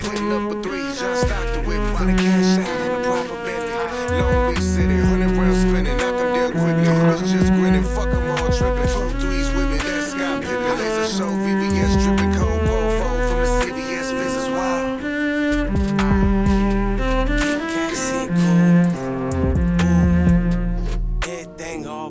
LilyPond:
\new Staff \with { instrumentName = "cello" } { \time 4/4 \tempo 4 = 92 gis4 cis'8 b8 ais8 gis8 fis4 | b4 ais4 b4 fis4~ | fis4 b4 e4 fis4 | b2 cis'4 d'8 cis'8 |
b8 a8 g2 a4 | b4 c'2 d'4 | g2 c'8 d'8 e'8 c'8 | f4 c4 f2 | }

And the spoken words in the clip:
Putting up a three, John Stockton with me. Finna cash out on the proper Bentley. Long Beach City, 100 rounds spinning. Knock him down quickly. He was just grinning. Fuck him all tripping. Two threes with me, that's Scott Pippen. Laser show, VVS dripping. Cold pole fold from the CVS visits. Wow. Ah. Kit Kat, cool. Everything all